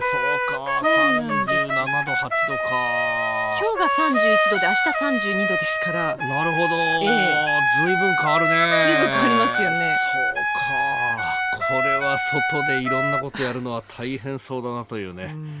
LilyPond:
\new Staff \with { instrumentName = "trumpet" } { \time 4/4 \tempo 4 = 145 b'4. cis''8 dis''4 cis''8 dis''8 | e''8 gis''8 fis''8 e''8 dis''2~ | dis''4 cis''4 dis''4 fis''4 | dis''2. gis''4~ |
gis''4 fis''4 gis''4 fis''4 | e''4 dis''4 cis''4 fis''4~ | fis''4 gis''2 fis''4 | e''4 fis''2 e''4 | }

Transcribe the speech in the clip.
そうか。そう37度、8度か。今日が31度で明日32度ですから。なるほど。ええずいぶん変わるね。ずいぶん変わりますよね。そうか。これは外でいろんなことやるのは大変そうだなというね。